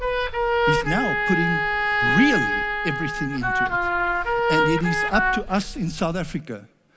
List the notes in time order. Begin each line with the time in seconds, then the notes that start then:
0.00 B4
0.32 A#4
0.84 G#4
3.41 F#4
3.69 F4
4.24 A#4
4.83 G#4
5.12 F#4